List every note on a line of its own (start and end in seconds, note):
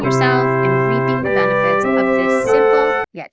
0.00 1.21 C3
0.00 1.24 E4
0.00 1.20 G4
0.00 1.24 C5
1.20 1.82 G3
1.20 2.45 G4
1.20 1.81 B4
1.20 1.84 D5
1.83 2.43 C4
1.83 3.04 C5
1.83 2.44 E5
2.44 3.04 A3
2.44 3.04 A4
2.44 3.04 F#5